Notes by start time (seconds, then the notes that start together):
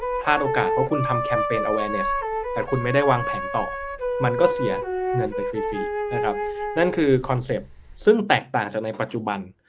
0.00 B4
0.24 C#5
0.44 A4
0.90 D5
1.77 C#5
2.21 A4
2.42 B4
2.66 C#5
3.99 B4
4.82 F#4
5.30 B4
5.53 A4
5.73 G#4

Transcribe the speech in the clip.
พลาดโอกาสเพราะคุณทำแคมเปญ awareness แต่คุณไม่ได้วางแผนต่อมันก็เสียเงินไปฟรีๆนะครับ นั่นคือ concept ซึ่งแตกต่างจากในปัจจุบัน